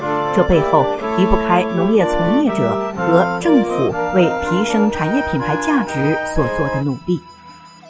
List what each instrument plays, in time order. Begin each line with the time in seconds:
0.00 double bass D4, trombone F4, saxophone A4, clarinet D5
0.25 double bass C4
0.49 double bass A#3, trombone E4, saxophone G4
0.77 trombone D4
0.99 double bass A3, trombone E4, saxophone A4, clarinet C#5
1.72 saxophone G4
1.93 double bass A#3, saxophone F4, clarinet D5
2.00 trombone D4
2.23 double bass A3
2.45 double bass G3, trombone G4, saxophone A#4, clarinet E5
2.94 double bass F3, trombone C4, saxophone A4, clarinet F5
3.42 trombone A#3, double bass A#3, saxophone F4, clarinet D5
3.66 trombone C4, clarinet D#5
3.91 trombone D4, saxophone A#4, clarinet F5
4.15 double bass C4, trombone D#4
4.40 double bass D4, trombone F4
4.66 double bass A#3, trombone D4
4.91 double bass D#4, trombone D#4, clarinet G5
5.38 double bass D4, trombone F4, clarinet G#5
5.86 trombone D#4, double bass D#4, clarinet G5
6.34 double bass G#3, saxophone C5, clarinet G#5